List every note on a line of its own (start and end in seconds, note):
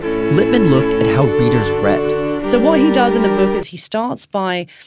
0.00 1.19 A2
0.00 1.23 C#4
0.00 1.21 E4
0.00 2.40 A4
1.19 2.39 D3
1.19 3.63 D4
1.19 2.43 F#4
2.43 3.62 G3
2.43 3.62 G4
2.43 3.62 A#4